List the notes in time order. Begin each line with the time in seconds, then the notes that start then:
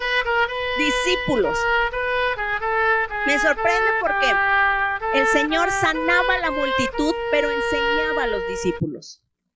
0.00 B4
0.24 A#4
0.47 B4
1.43 A#4
1.92 B4
2.36 G#4
2.60 A4
3.09 G#4
3.56 A4
4.05 G4
5.00 A4
5.49 G4
5.93 B4
6.44 C5
6.92 A#4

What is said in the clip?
discípulos. Me sorprende porque el Señor sanaba la multitud, pero enseñaba a los discípulos.